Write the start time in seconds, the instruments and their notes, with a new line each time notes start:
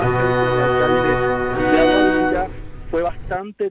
0.00 double bass B2, cello B3, trumpet F#4, oboe D#5
1.55 double bass B3, cello D#4, oboe F#5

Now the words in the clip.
a hacer con el alcalde de Aguadilla, fue bastante